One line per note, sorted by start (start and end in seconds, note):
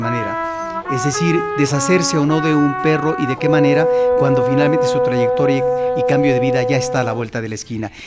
0.00 0.85 E4
0.85 1.13 F#4
1.13 1.69 G#4
1.71 2.28 C#4
2.29 3.38 F#4
3.38 7.20 B3